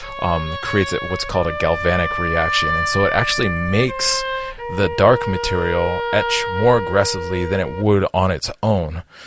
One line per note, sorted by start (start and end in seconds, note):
0.02 1.32 C#5
1.33 3.87 D5
3.87 4.52 C5
4.58 7.84 A#4